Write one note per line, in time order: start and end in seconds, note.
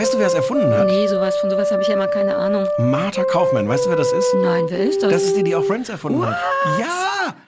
0.00 0.52 C5
0.52 3.14 D5
3.14 3.66 C5
3.66 4.71 B4
4.74 5.79 G4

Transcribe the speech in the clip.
Weißt du, wer es erfunden hat? Nee, sowas, von sowas habe ich ja immer keine Ahnung. Martha Kaufmann. Weißt du, wer das ist? Nein, wer ist das? Das ist die, die auch Friends erfunden hat. Ja!